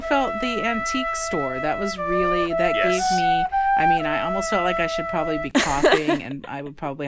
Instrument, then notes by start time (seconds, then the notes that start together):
flute
0.01 E5
1.97 D5
2.49 E5
2.97 F#5
3.51 G5
3.98 E5